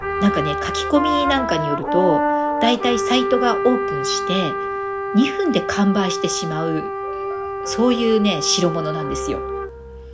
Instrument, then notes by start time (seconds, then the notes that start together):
trombone
0.01 G4
0.94 F4
1.36 E4
1.85 D4
2.79 G4